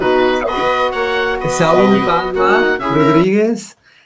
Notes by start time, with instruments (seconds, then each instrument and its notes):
0.00 bassoon B2, saxophone D#4, viola F#4, oboe B4
0.47 bassoon B3, saxophone F#4, viola B4, oboe D#5
0.91 bassoon A#3, viola C#5, oboe F#5
1.39 bassoon B3, viola B4, oboe D#5
2.33 bassoon A#3, saxophone C#4, viola F#4, oboe F#5
2.53 saxophone D#4
2.78 bassoon C#4, saxophone E4, viola G#4, oboe E5
2.99 viola A#4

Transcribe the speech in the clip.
Saúl. Saúl Saúl. Padua Rodríguez,